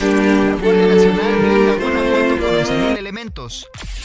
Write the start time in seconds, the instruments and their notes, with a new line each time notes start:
0.00 cello G3, viola A#3, violin D4 G4
0.59 cello F#3, viola D4, violin A4
1.19 cello G3, violin A#4
1.49 violin G4
1.75 cello A3, viola C4, violin F4 C5
2.38 cello A#3, viola A#3, violin D5
2.65 viola C4, violin D#5